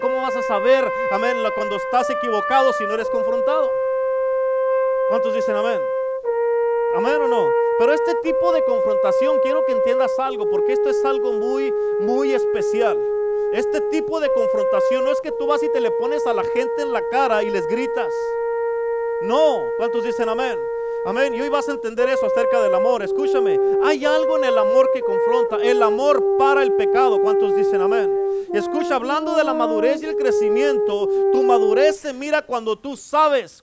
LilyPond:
\new Staff \with { instrumentName = "horn" } { \time 4/4 \tempo 4 = 60 c''2 d''4 c''4~ | c''2~ c''16 ais'4.~ ais'16~ | ais'16 c''2 gis'4.~ gis'16~ | gis'2~ gis'16 c''4 ais'8.~ |
ais'1~ | ais'2 c''4 g'4 | c''4 ais'8 gis'8 g'2~ | g'8 f'8 dis'4 gis'4 g'4 | }